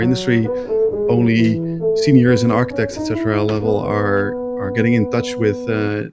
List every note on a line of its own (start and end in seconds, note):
0.00 0.44 F#3
0.44 0.66 B3
0.67 0.90 A3
0.91 1.14 G#3
1.14 1.35 F#3
1.35 1.80 E3
1.80 2.25 A3
2.26 2.70 B3
2.70 2.92 C#4
2.95 3.13 D#4
3.13 3.58 E4
3.62 5.87 B3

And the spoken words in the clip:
industry, only seniors and architects, etc., level are are getting in touch with uh,